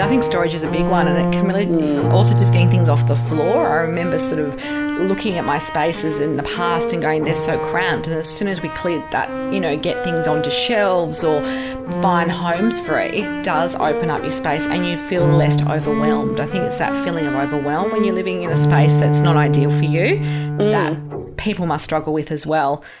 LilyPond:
\new Staff \with { instrumentName = "double bass" } { \time 4/4 \tempo 4 = 91 dis4 f2 ais,4~ | ais,4 ais4 c'4 d'4 | dis'4 gis4 ais4 dis4~ | dis4 dis'4 c'4 b4~ |
b4 c'4 f4 f'8 e'8 | d'8 c'8 ais8 c'8 d'4 d4 | a4 b8 cis'8 d'4 a4 | d1 | }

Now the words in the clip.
I think storage is a big one and it can really mm. also just getting things off the floor. I remember sort of looking at my spaces in the past and going, they're so cramped. And as soon as we cleared that, you know, get things onto shelves or find homes for it, it does open up your space and you feel less overwhelmed. I think it's that feeling of overwhelm when you're living in a space that's not ideal for you mm. that people must struggle with as well.